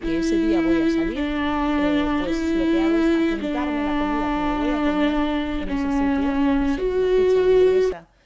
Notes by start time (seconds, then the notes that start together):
0.03 E4
1.15 D4
2.26 E4
3.40 D4
5.68 C#4
6.78 F#4